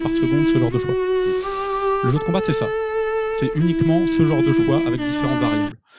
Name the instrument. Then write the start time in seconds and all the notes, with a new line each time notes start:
viola
0.00 E4
0.71 F#4
1.42 G4
2.15 A4
3.60 E4
4.97 D4